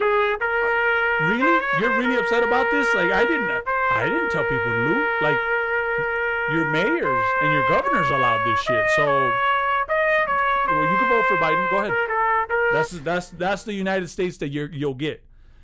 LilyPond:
\new Staff \with { instrumentName = "trumpet" } { \time 4/4 \tempo 4 = 149 gis'4 ais'2~ ais'8 c''8 | cis''8 c''8 ais'2.~ | ais'4 c''4 ais'2~ | ais'1~ |
ais'4. c''2 cis''8~ | cis''4. dis''4 cis''4.~ | cis''8 dis''4 cis''4 c''4.~ | c''4. ais'8 a'4 ais'4 | }